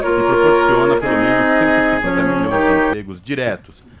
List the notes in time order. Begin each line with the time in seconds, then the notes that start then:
0.00 A#3 F4 A#4 C#5
1.00 C4 D#4 G#4 D#5
2.01 F3 C#4 C#5
2.49 D#3 D#4 G4